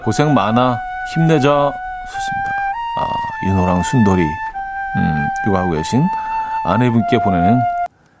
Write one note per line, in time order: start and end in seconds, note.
0.00 2.12 F#5
2.12 2.73 G5
2.73 3.30 A#5
3.30 4.51 A5
4.52 5.74 G5
5.74 6.95 A5
6.97 7.86 F5